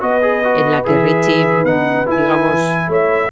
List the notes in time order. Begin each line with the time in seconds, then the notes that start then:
0.00 B3 F#4 B4 D#5
0.21 G#4
0.44 F#4
0.84 E3 G#4 E5
1.63 B3 D#4 F#5
2.05 E4 G#5
2.49 E3
2.87 A3 C#5 E5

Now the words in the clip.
en la que Richie, mm, digamos,